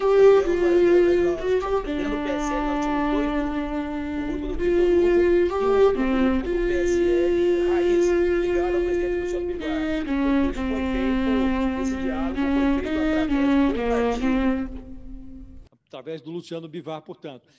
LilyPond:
\new Staff \with { instrumentName = "viola" } { \time 4/4 \tempo 4 = 131 g'4 f'2 fis'8 g'8 | d'1~ | d'2 f'2 | g'4 c'4 f'2~ |
f'1~ | f'4 dis'4 cis'4 c'4~ | c'2. cis'4 | dis'4 cis'4 ais4 c'4 | }